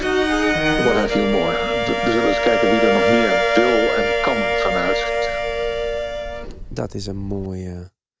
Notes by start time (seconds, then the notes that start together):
0.00 D#4 F#4 D#5 F#5
0.28 G#4
0.55 D#3 A#4
0.82 G#3
1.07 A#3 D5 F5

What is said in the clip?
what have you more. We, we zullen eens kijken wie er nog meer wil en kan gaan uitschieten. Dat is een mooie